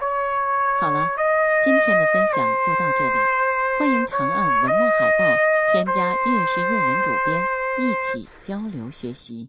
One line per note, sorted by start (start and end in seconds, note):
0.00 1.17 C#5
1.17 2.33 D#5
2.33 4.09 C5
4.11 4.66 C#5
4.66 5.84 D#5
5.86 8.21 C5